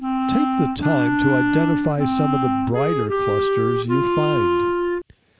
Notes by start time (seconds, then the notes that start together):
0.00 C4
0.79 D4
1.96 C4
2.72 G#4
3.08 G4
3.86 F4